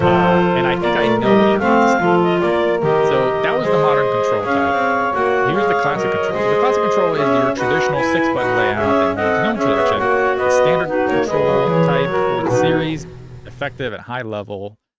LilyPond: <<
  \new Staff \with { instrumentName = "clarinet" } { \time 4/4 \tempo 4 = 149 c''2 d''4 dis''4 | f''4. dis''8 d''4 dis''4~ | dis''2. f''4~ | f''8. fis''4 f''4 dis''4~ dis''16~ |
dis''4.~ dis''16 e''4 fis''4 gis''16~ | gis''8. fis''4 e''4 fis''4 e''16~ | e''8. fis''4 dis''4~ dis''16 b'8 cis''8 | dis''4 cis''2 b'4 | }
  \new Staff \with { instrumentName = "saxophone" } { \time 4/4 a'2 ais'2 | c''4 a'4 ais'2~ | ais'4 c''2 cis''4~ | cis''2.~ cis''8. c''16~ |
c''4.~ c''16 cis''4 b'4~ b'16~ | b'4.~ b'16 cis''4 dis''4 cis''16~ | cis''4.~ cis''16 b'4~ b'16 fis'4 | b'2 ais'4 fis'4 | }
  \new Staff \with { instrumentName = "clarinet" } { \time 4/4 f'2. g'4 | c'4 f'2 g'4~ | g'4 gis'2.~ | gis'8. fis'4 gis'4 ais'4 gis'16~ |
gis'2~ gis'8. fis'4 e'16~ | e'8. fis'4 gis'4 a'4 gis'16~ | gis'8. fis'2~ fis'16 dis'4 | gis'2 fis'8. e'16 dis'4 | }
  \new Staff \with { instrumentName = "double bass" } { \time 4/4 f2 ais8 a8 g4 | a4 f4 ais4 dis4~ | dis4 gis2 cis'8. c'16~ | c'8. ais4 gis4 fis4 gis16~ |
gis4.~ gis16 cis'4 dis'4 e'16~ | e'8. dis'4 cis'4 c'4 cis'16~ | cis'16 b8 ais4 b4.~ b16 ais8 | gis8 fis8 e4 fis4 b,4 | }
>>